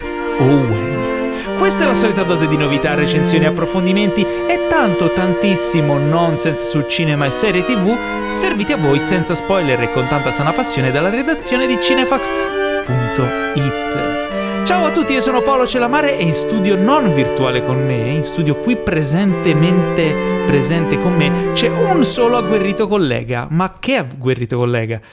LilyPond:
<<
  \new Staff \with { instrumentName = "violin" } { \time 4/4 \tempo 4 = 84 ais'4 c''4 d''4 dis''4~ | dis''4 d''2.~ | d''2 dis''4 f''8 fis''16 gis''16 | fis''4 f''2. |
a''4 g''4 a''8 g''8 f''4 | e''2 d''2~ | d''2. c''4~ | c''4 b'4 c''4 d''4 | }
  \new Staff \with { instrumentName = "violin" } { \time 4/4 f'2 ais'2 | a'4 ais'2.~ | ais'2 fis'4 b'4 | ais'1 |
c''4 cis''8 d''8 e''4 d''4~ | d''4 cis''4 a'2~ | a'2. g'4 | a'4 g'2 fis'4 | }
  \new Staff \with { instrumentName = "viola" } { \time 4/4 d'4 c'4 g'8 f'8 g'4 | f'1~ | f'2 dis'2~ | dis'4 d'2. |
f'4 g'4 a'2 | ais'4 a'8. g'16 fis'2~ | fis'2. e'4 | d'2 e'8 g8 a4 | }
  \new Staff \with { instrumentName = "cello" } { \time 4/4 ais4 a4 g4 c4 | f4 ais2.~ | ais2 b8 ais8 gis4 | dis4 ais2. |
f'4 e'8 d'8 cis'4 d'4 | g4 a4 d2~ | d2. e4 | fis4 g8 f8 e4 d4 | }
>>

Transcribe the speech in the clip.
Owen. Questa è la solita dose di novità, recensioni approfondimenti e tanto tantissimo nonsense su cinema e serie tv serviti a voi senza spoiler e con tanta sana passione dalla redazione di Cinefax It. Ciao a tutti, io sono Paolo Celamare e in studio non virtuale con me, in studio qui presentemente presente con me, c'è un solo agguerrito collega. Ma che agguerrito collega?